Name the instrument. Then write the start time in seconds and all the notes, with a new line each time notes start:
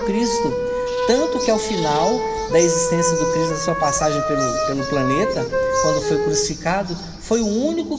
flute
0.00 A#4
0.49 B4
1.50 A4
2.49 B4
3.49 C#5
3.99 D#5
4.77 C#5
5.22 C5
5.35 A#4
5.51 C5
6.00 G#4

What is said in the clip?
Cristo. Tanto que ao final da existência do Cristo, da sua passagem pelo, pelo planeta, quando foi crucificado, foi o único